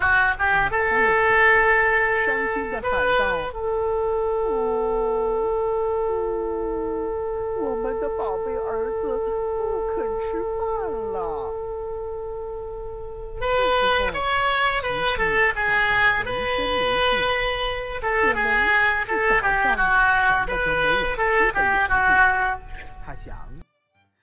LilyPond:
\new Staff \with { instrumentName = "oboe" } { \time 4/4 \tempo 4 = 85 fis'8 g'8 a'2. | b'4 a'2.~ | a'1~ | a'1~ |
a'2. b'4 | cis''4 b'8 a'8 gis'4 b'4~ | b'4. a'8 gis'4 a'8 g'8 | fis'4 b'4 a'8 g'8 fis'4 | }